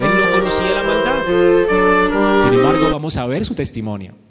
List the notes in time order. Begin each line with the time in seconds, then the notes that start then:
0.00 G3 G4 A#4 D5
0.22 F3
0.42 D#3 C5
0.82 E3
1.25 F3 F4 A4
1.67 F#3 D4 D5
2.09 G3 G4 A#4
2.53 C4 D#4 D#5
2.76 A4